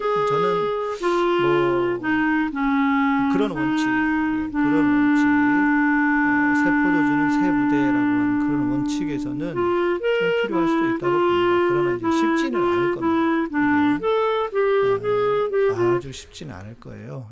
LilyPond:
\new Staff \with { instrumentName = "clarinet" } { \time 4/4 \tempo 4 = 120 gis'2 f'2 | dis'4 cis'2 dis'4~ | dis'4 d'2.~ | d'1~ |
d'2. f'4 | ais'4 e'4 f'2 | e'4 f'4 e'4 d'4 | a'4 g'4 gis'4 g'8 f'8 | }